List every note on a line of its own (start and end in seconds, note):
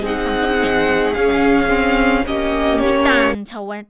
0.00 1.13 C4
0.00 1.14 D#4
0.00 2.22 G#4
0.00 1.14 F#5
1.14 2.25 C#4
1.14 1.68 C#4
1.14 2.25 F5
1.68 2.24 C4
2.25 3.35 A#3
2.25 3.35 C#4
2.25 3.35 G4
2.25 2.79 D#5
2.79 3.34 C#5